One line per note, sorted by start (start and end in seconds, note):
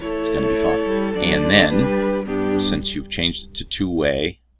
0.00 0.85 A3
0.00 1.14 E4
0.00 1.71 A4
0.00 1.13 C#5
0.85 1.13 G3
1.14 1.41 F#3
1.14 2.25 D4
1.14 1.69 D5
1.41 1.69 D3
1.69 2.26 G3
1.69 2.25 G4
1.69 2.25 B4
2.25 2.84 G2
2.25 2.82 B3
2.25 2.82 D4
2.25 2.83 G4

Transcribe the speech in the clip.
it's going to be fine. And then, since you've changed it to two way,